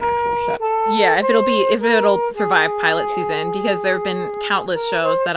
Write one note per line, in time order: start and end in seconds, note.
0.00 0.58 A#4
0.59 1.18 A4
1.20 1.78 C5
1.78 2.33 A#4
2.33 4.68 G#4
4.73 5.02 A#4
5.02 5.29 C5